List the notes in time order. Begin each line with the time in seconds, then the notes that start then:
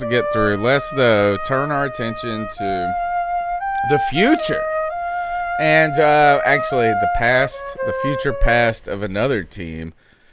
0.00 D5
0.48 D#5
2.56 F5
3.59 G5
4.14 F5
4.38 D#5
4.89 F5
6.20 D#5
6.69 F5
7.23 D#5
7.50 C#5
7.76 C5
8.26 C#5